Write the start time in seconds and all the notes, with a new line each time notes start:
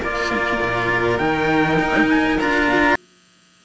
0.00 A#3 F4 A#4 D5
0.62 A#2
1.18 D#3 D#4 G5
1.80 D#4
2.09 G#5
2.39 D4 F4 A#5